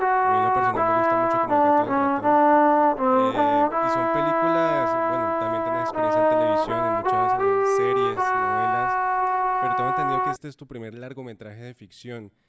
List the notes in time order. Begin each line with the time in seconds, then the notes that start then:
0.00 F#4
0.76 E4
1.48 D4
1.86 C#4
2.22 D4
2.96 C4
3.35 D4
3.71 E4
5.93 D#4
6.68 E4
7.04 F#4
7.39 G4
8.16 F#4